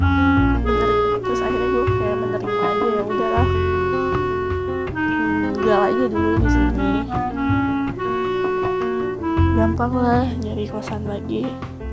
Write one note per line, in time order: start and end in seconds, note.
0.00 0.59 C#4
0.63 1.20 G#4
1.20 2.42 F#4
2.43 3.04 G#4
3.06 4.90 F#4
4.91 5.52 D#4
5.54 6.11 F#4
6.11 6.41 E4
6.41 6.71 D4
6.74 7.04 C#4
7.05 7.32 B3
7.32 7.93 C#4
7.96 9.18 F#4
9.18 9.77 E4